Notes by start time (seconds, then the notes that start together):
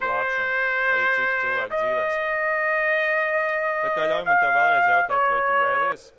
0.00 C5
1.70 D#5
4.25 F5
5.09 C#5